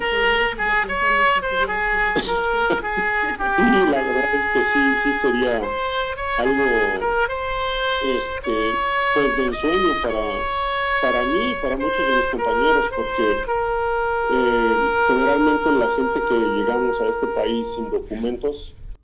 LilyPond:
\new Staff \with { instrumentName = "oboe" } { \time 4/4 \tempo 4 = 107 ais'4 gis'8 cis''4 c''8 gis'4 | ais'4 gis'4 g'4 gis'4~ | gis'2 c''4 cis''8 gis'8~ | gis'8 ais'8 c''2 cis''4~ |
cis''4 dis''4 cis''2~ | cis''4 c''4 ais'4 c''4 | ais'1~ | ais'1 | }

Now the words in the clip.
O por lo menos irlo pensando si tuvieras otra condición. sí, la verdad es que sí, sí sería algo, este, pues de ensueño para, para mí y para muchos de mis compañeros, porque eh, generalmente la gente que llegamos a este país sin documentos,